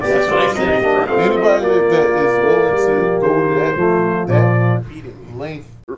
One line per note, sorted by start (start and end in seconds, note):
0.00 0.28 B3
0.00 0.29 G4
0.00 0.28 G4
0.00 0.53 D5
0.28 0.55 G3
0.28 0.55 F4
0.28 0.55 B4
0.53 0.81 C4
0.53 0.82 D#4
0.53 1.07 G4
0.53 1.07 D#5
0.81 1.08 A#3
0.81 1.07 D4
1.07 1.60 A3
1.07 1.61 C4
1.07 2.68 F4
1.07 1.34 F5
1.35 1.62 D#5
1.60 2.40 A#3
1.60 3.77 A#3
1.60 3.21 D5
2.41 2.68 A3
2.71 2.96 G3
2.71 3.77 G4
2.96 3.21 F3
3.21 3.74 D#3
3.21 4.28 C5
3.76 4.27 F3
3.76 4.28 A3
3.76 4.84 F4
4.27 4.81 A#2
4.27 4.82 F3
4.27 4.82 D5